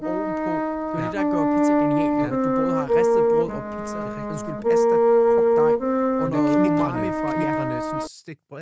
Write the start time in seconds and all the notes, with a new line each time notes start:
0.00 D#4
1.15 D4
2.28 C4
2.87 A#3
3.47 G#3
4.63 A#3
5.78 C4
6.31 D4
6.92 D#4